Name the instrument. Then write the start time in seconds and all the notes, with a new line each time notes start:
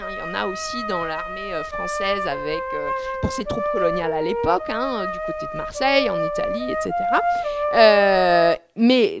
flute
0.00 D#5
1.71 D5
2.29 C5
3.45 D5
4.02 A#4
4.57 D#5
5.74 D5
6.57 D#5
6.88 F5
7.43 D5
7.98 D#5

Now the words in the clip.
Hein. Il y en a aussi dans l'armée française avec, pour ses troupes coloniales à l'époque, hein, du côté de Marseille, en Italie, etc. mais